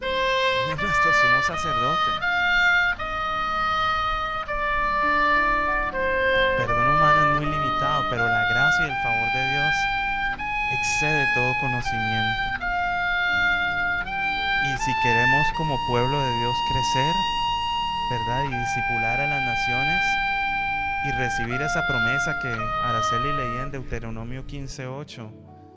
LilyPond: \new Staff \with { instrumentName = "oboe" } { \time 4/4 \tempo 4 = 81 c''4 d''4 dis''4 f''4 | dis''2 d''2 | c''4 d''4 dis''4 f''4 | g''2 gis''2 |
g''4 f''2 g''4 | a''4 ais''2.~ | ais''4 g''2.~ | g''4 f''4. dis''4. | }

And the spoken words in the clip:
Él es nuestro sumo sacerdote. perdón humano es muy limitado, pero la gracia y el favor de Dios excede todo conocimiento. Y si queremos como pueblo de Dios crecer, ¿verdad? Y disipular a las naciones y recibir esa promesa que Araceli leía en Deuteronomio 15:8,